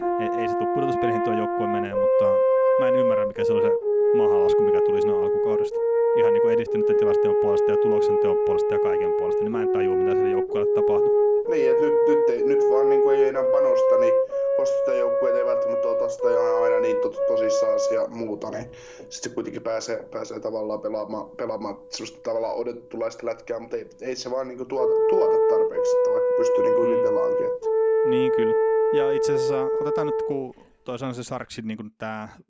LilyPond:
\new Staff \with { instrumentName = "horn" } { \time 4/4 \tempo 4 = 63 f'2 c''4. ais'8 | gis'2 ais'4 gis'4~ | gis'2 fis'4 gis'4 | ais'4 gis'4 c''4 cis''4~ |
cis''4 b'4 cis''4 b'4~ | b'1~ | b'2 a'4 b'4~ | b'4 a'2. | }